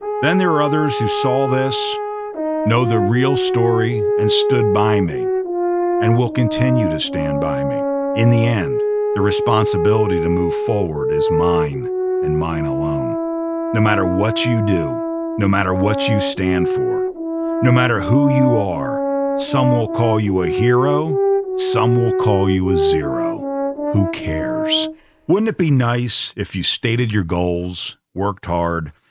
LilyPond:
\new Staff \with { instrumentName = "horn" } { \time 4/4 \tempo 4 = 77 gis'2. dis'8 f'8 | fis'4 gis'4. fis'8 f'4 | dis'4 cis'2 gis'4~ | gis'2 a'4 fis'4 |
e'1 | cis'4 fis'4 e'4 d'4 | cis'4 d'8 e'8 fis'4 g'8 fis'8~ | fis'4 g'8 e'8 cis'8 d'16 e'16 dis'4 | }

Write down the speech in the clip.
Then there are others who saw this, know the real story, and stood by me, and will continue to stand by me. In the end, the responsibility to move forward is mine and mine alone. No matter what you do, no matter what you stand for, no matter who you are, some will call you a hero, some will call you a zero. Who cares? Wouldn't it be nice if you stated your goals, worked hard,